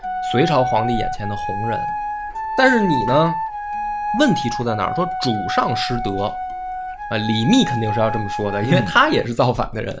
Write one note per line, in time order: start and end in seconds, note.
0.00 1.15 F#5
1.16 2.32 G#5
2.33 3.48 A5
3.48 4.63 G#5
4.65 6.94 F#5
6.94 9.25 G#5